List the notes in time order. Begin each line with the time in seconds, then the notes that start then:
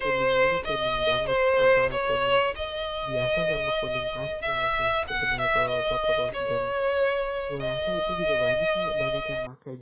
0.00 C5
0.64 D#5
1.26 C5
1.91 C#5
2.56 D#5
4.41 E5
5.07 F#5
5.38 E5
5.67 D#5
6.33 C#5
7.59 D#5